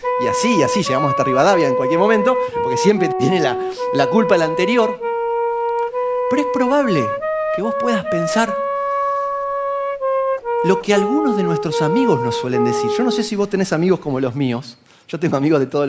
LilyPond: \new Staff \with { instrumentName = "saxophone" } { \time 4/4 \tempo 4 = 144 b'2 cis''4. b'8~ | b'2 ais'4 fis'4~ | fis'4 b'2. | ais'2~ ais'16 b'4.~ b'16~ |
b'16 cis''4 dis''4 cis''4 dis''8.~ | dis''16 cis''2.~ cis''8. | c''4 ais'4 gis'2 | ais'2 gis'2 | }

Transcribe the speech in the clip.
Y así, y así, llegamos hasta Rivadavia en cualquier momento, porque siempre tiene la, la culpa el anterior. Pero es probable que vos puedas pensar, lo que algunos de nuestros amigos nos suelen decir. Yo no sé si vos tenés amigos como los míos, yo tengo amigos de todos